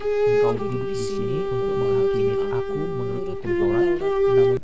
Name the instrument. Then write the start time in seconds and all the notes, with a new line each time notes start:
viola
0.00 G#4
0.58 G4
3.44 F4
4.00 G4